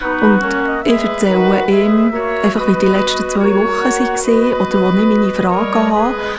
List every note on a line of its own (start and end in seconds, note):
0.00 0.42 B3
0.00 0.39 D#4
0.00 0.84 F#4
0.00 0.41 B4
0.39 0.84 A#3
0.39 0.81 C#4
0.39 0.62 C#5
0.64 0.82 D#5
0.82 1.27 G#3
0.82 1.28 G#4
0.82 2.12 B4
0.82 1.25 E5
1.27 1.69 D#3
1.27 1.69 F#4
1.27 1.71 F#5
1.69 2.10 G#3
1.69 2.11 G#4
1.69 2.55 E5
2.10 2.52 A#3
2.10 5.50 F#4
2.10 2.56 C#5
2.52 3.37 B3
2.52 3.39 B4
2.52 3.40 D#5
3.39 4.26 A#3
3.39 4.23 C#5
3.39 3.79 C#5
3.79 4.22 F#5
4.23 5.54 B3
4.23 5.50 B4
4.23 6.36 D#5
5.50 5.95 G3
5.50 5.92 A#4
5.50 5.92 C#5
5.94 6.37 G#3
5.94 6.37 G#4
5.94 6.37 B4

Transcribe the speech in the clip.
Und ich erzähle ihm einfach, wie die letzten zwei Wochen waren oder wo ich meine Fragen habe.